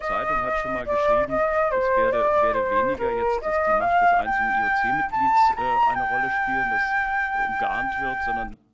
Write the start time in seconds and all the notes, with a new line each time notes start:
0.00 D#5
0.85 D5
1.28 D#5
1.71 C5
2.12 D5
2.53 C5
2.98 A#4
3.41 D#5
3.80 F5
4.24 G5
5.11 A5
5.56 A#5
5.95 G5